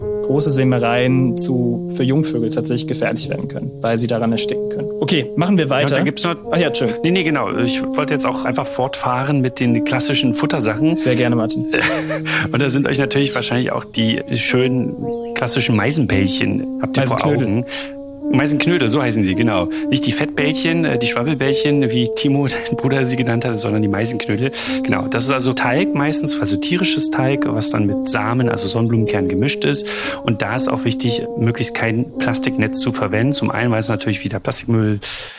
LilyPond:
\new Staff \with { instrumentName = "tuba" } { \time 4/4 \tempo 4 = 56 gis4 f4 dis4 cis4 | gis2 ais4 c'4 | cis'4 d'4 dis'4 dis4 | gis4 cis'8 b8 ais4 c'4 |
cis'4 d'4 dis'8 d'8 c'8 ais8 | a4 ais2 c'4 | d'4 dis'8 d'8 c'8 ais8 gis4 | cis'8 c'8 ais4 c'4 cis'4 | }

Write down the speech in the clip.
große Sämereien zu, für Jungvögel tatsächlich gefährlich werden können, weil sie daran ersticken können. Okay, machen wir weiter. Ja, da gibt's noch. Ach ja, schön. Nee, nee, genau. Ich wollte jetzt auch einfach fortfahren mit den klassischen Futtersachen. Sehr gerne, Martin. Und da sind euch natürlich wahrscheinlich auch die schönen klassischen Meisenbällchen, habt ihr vor Augen. Meisenknödel, so heißen sie, genau. Nicht die Fettbällchen, äh, die Schwabbelbällchen, wie Timo, dein Bruder sie genannt hat, sondern die Meisenknödel. Genau, das ist also Teig meistens, also tierisches Teig, was dann mit Samen, also Sonnenblumenkern gemischt ist. Und da ist auch wichtig, möglichst kein Plastiknetz zu verwenden. Zum einen, weil es natürlich wieder Plastikmüll